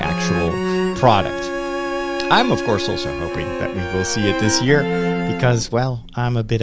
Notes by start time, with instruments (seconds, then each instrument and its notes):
0.00 cello F3, viola G#4, violin C#5 G#5
0.46 cello F#3, viola F#4, violin A#5
0.93 cello C#4, viola F4, violin G#5
3.29 cello C4
3.75 cello A#3, violin G5
4.19 cello C4, viola E4, violin C5
4.43 violin A#4
4.67 cello F3, viola C4, violin A4 F5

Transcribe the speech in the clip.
actual product. I'm, of course, also hoping that we will see it this year because, well, I'm a bit